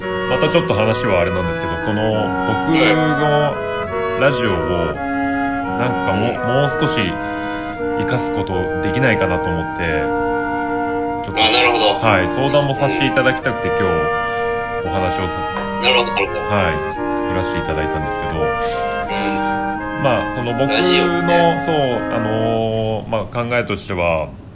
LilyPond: <<
  \new Staff \with { instrumentName = "flute" } { \time 4/4 \tempo 4 = 85 cis''4 dis''4 gis''4 fis''4 | dis''4 e''4 dis''4 f''4 | fis''4 dis''4 f''2 | g''2 f''2 |
g''4 gis''4 g''4 f''4~ | f''4 g''8 gis''8 ais''4 gis''4~ | gis''4 g''4 f''4 g''4 | gis''4 f''2 dis''4 | }
  \new Staff \with { instrumentName = "oboe" } { \time 4/4 ais'4 b'2 ais'4 | fis'4 b'8 cis''8 b'8 ais'8 gis'4 | ais'4 fis'4 b'4 ais'4~ | ais'1~ |
ais'2~ ais'8 c''8 d''4~ | d''4 dis''4. cis''8 c''4 | ais'4. c''8 d''8 c''8 ais'4 | c''4 gis'2. | }
  \new Staff \with { instrumentName = "clarinet" } { \time 4/4 fis'2 e'8 dis'8 cis'4 | b4 gis'8 fis'4. cis'4~ | cis'4 b8 dis'4. d'4 | dis'2 d'2 |
dis'4 f'4 dis'4 ais'4~ | ais'2. gis'8 g'8 | f'4 g'8 gis'8 ais'4 dis'4~ | dis'4 cis'2 dis'4 | }
  \new Staff \with { instrumentName = "bassoon" } { \time 4/4 fis4 b4 e4 fis4 | b8 a8 gis8 ais8 b4 cis'4 | fis4 b8 ais8 gis4 ais4 | dis2 ais2 |
dis'4 d'4 dis'4 ais4~ | ais4 dis'4 g4 f'16 gis8. | d'4 dis'4 ais8 gis8 g4 | gis4 cis4 cis'4 c'4 | }
>>